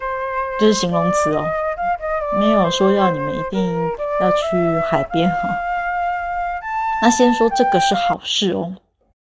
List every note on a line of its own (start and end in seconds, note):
0.00 0.88 C5
0.91 1.31 D5
1.31 1.75 D#5
1.76 1.98 F5
1.99 2.21 D#5
2.21 2.64 D5
2.64 3.52 C5
3.53 3.97 A#4
3.98 4.41 D5
4.41 5.07 E5
5.09 6.61 F5
6.61 7.49 A5
7.50 7.92 G5
7.92 8.13 F5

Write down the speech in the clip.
这是形容词哦，没有说要你们一定要去海边哈、那先说这个是好事哦。